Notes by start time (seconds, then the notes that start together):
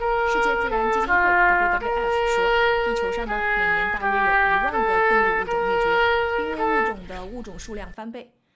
0.00 A#4
0.70 A4
1.07 F4
1.81 A#4
3.27 G#4
4.00 G4
4.72 A4
5.46 A#4
6.58 A4